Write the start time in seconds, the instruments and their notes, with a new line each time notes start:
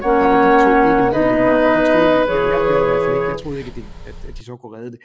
0.00 bassoon A#3, clarinet C#4, oboe C#5, flute F#5
1.11 bassoon B3, clarinet D#4, oboe B4, flute D#5
2.26 bassoon E3, clarinet G#4, flute C#5